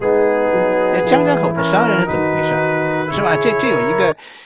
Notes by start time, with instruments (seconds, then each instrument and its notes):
0.00 tuba G#3, trombone B3, horn D#4, trumpet G#4
0.52 tuba F#3
1.03 tuba E3, horn E4
1.55 trombone C#4, trumpet A#4
2.05 tuba D#3, trombone D#4, horn F#4, trumpet B4
3.06 tuba C#3, trombone E4, horn G#4, trumpet C#5
3.62 horn A#4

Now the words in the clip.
那张家口的商人是怎么回事？是吧？这这有一个